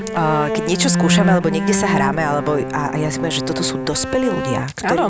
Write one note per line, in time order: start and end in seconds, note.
0.00 0.71 A3
0.71 1.41 F3
1.41 2.13 G3
2.14 3.91 C3
3.91 4.63 C4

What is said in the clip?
keď niečo skúšame, alebo niekde sa hráme, alebo, a, a ja si myslím, že toto sú dospelí ľudia, ktorí Áno.